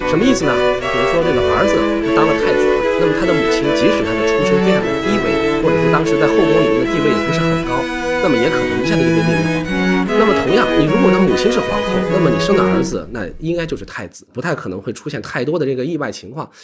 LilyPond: <<
  \new Staff \with { instrumentName = "violin" } { \time 4/4 \tempo 4 = 149 b'8 cis''8 d''4 e''4 d''4~ | d''4 cis''4 b'2 | e''4 d''4 cis''4. d''8 | e''2 b'4 cis''4~ |
cis''4 e''2 fis''4~ | fis''2 gis''2 | fis''4 e''4 dis''4 cis''4 | dis''2 cis''2 | }
  \new Staff \with { instrumentName = "violin" } { \time 4/4 fis'4 b'4 cis''4 b'4~ | b'4 a'2 gis'4 | a'4 b'4 a'2~ | a'8 gis'8 a'4 gis'4 a'4~ |
a'4 b'2.~ | b'1~ | b'8 ais'8 gis'4 fis'8 gis'8 ais'4 | b'2. ais'4 | }
  \new Staff \with { instrumentName = "viola" } { \time 4/4 d'8 e'8 fis'4 g'4 fis'4 | e'2 fis'4 e'4~ | e'2. fis'4 | e'1~ |
e'1~ | e'4 dis'4 e'4 dis'4 | cis'4 b8 cis'8 dis'8 e'8 fis'4~ | fis'4 gis'2 fis'8 e'8 | }
  \new Staff \with { instrumentName = "cello" } { \time 4/4 b,4 b4 ais4 b8 a8 | gis4 a4 d'4 e'8 d'8 | cis'8 b8 a8 gis8 a4 fis4 | cis8 b,8 cis8 d8 e4 a4~ |
a4 gis4 e4 b4~ | b4 b,4 e2 | fis4 gis8 ais8 b4 fis4 | b8 ais8 gis8 fis8 e4 fis4 | }
>>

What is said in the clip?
什么意思呢？我们比如说这个儿子他当了太子了，那么他的母亲即使他的出身非常的低微，或者说当时在后宫里面的地位也不是很高，那么也可能一下子就被立为皇后了。那么同样，你如果的母亲是皇后，那么你生的儿子那应该就是太子，不太可能会出现太多的这个意外情况。